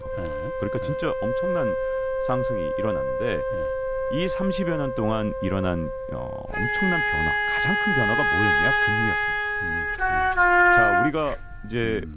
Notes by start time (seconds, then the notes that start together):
0.00 C5
6.52 G#4
9.98 F#4
10.34 F4